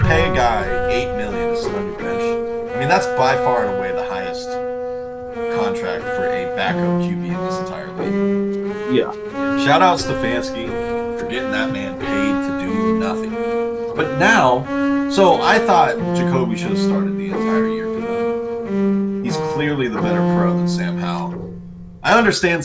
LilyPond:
\new Staff \with { instrumentName = "double bass" } { \time 4/4 \tempo 4 = 90 fis4 b4 ais8 gis8 ais4 | b1 | ais4 b4 f4 fis4 | g4 gis4 cis'4 c'4 |
ais4 c'4 cis'4 a4 | ais4 c'4 cis'4 ais4 | f4 g4 a4 ais4 | g4 dis4 f2 | }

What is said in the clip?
pay a guy eight million to sit on your bench, I mean that's by far and away the highest contract for a backup QB in this entire league. Yeah. Shout out Stefanski for getting that man paid to do nothing. But now, so I thought Jacoby should have started the entire year for them. He's clearly the better pro than Sam Howell. I understand